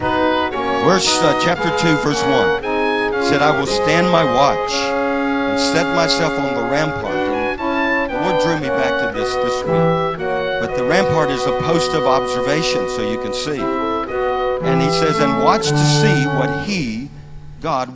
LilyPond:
<<
  \new Staff \with { instrumentName = "oboe" } { \time 4/4 \tempo 4 = 115 b'4 cis''4 dis''4 f''4 | fis''4 gis''4 f''4 dis''4~ | dis''4 f''2.~ | f''4. fis''8 gis''8 a''4 g''8~ |
g''8 fis''4 dis''4 e''4 fis''8~ | fis''8 dis''2.~ dis''8~ | dis''2 e''4 dis''4 | e''2 fis''2 | }
  \new Staff \with { instrumentName = "horn" } { \time 4/4 fis'2. b'4 | ais'4 gis'4. ais'8 c''4~ | c''4 cis''2.~ | cis''4. b'4 cis''4 b'8~ |
b'8 cis''4 b'2 cis''8~ | cis''8 b'2.~ b'8~ | b'2 g'8 a'8 b'4~ | b'4 a'2. | }
  \new Staff \with { instrumentName = "saxophone" } { \time 4/4 dis'4 cis'4 dis'4 gis'4 | cis'4 dis'4 f'8 g'8 gis'4~ | gis'1~ | gis'4. fis'4 e'4 d'8~ |
d'8 cis'4 fis'4 g'4 fis'8~ | fis'1~ | fis'2 e'4 fis'4 | g'4 cis'4 d'4 cis'4 | }
  \new Staff \with { instrumentName = "double bass" } { \time 4/4 b4 ais4 b4 gis4 | ais4 c'4 cis'4 gis4~ | gis4 cis'2.~ | cis'4. d'4 cis'4 b8~ |
b8 ais4 b4 e4 ais8~ | ais8 b2.~ b8~ | b2 c'4 b4 | e4 a4 d2 | }
>>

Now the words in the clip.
Uh, verse, uh, chapter 2, verse 1. He said, I will stand my watch and set myself on the rampart. And the Lord drew me back to this this week. But the rampart is a post of observation so you can see. And he says, and watch to see what he, God,